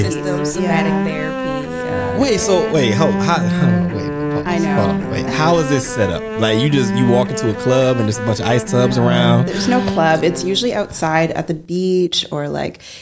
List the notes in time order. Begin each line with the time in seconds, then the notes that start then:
0.00 D3
0.54 G3
1.09 C4
1.64 B3
2.23 A3
2.75 G3
3.33 F3
3.92 D3
4.44 G3
5.02 C3
5.55 C4
5.86 B3
6.13 A3
6.70 G3
7.26 A3
7.54 B3
7.83 C4
8.12 B3
8.38 A3
8.67 G3
8.95 F3
9.50 G3
10.07 C3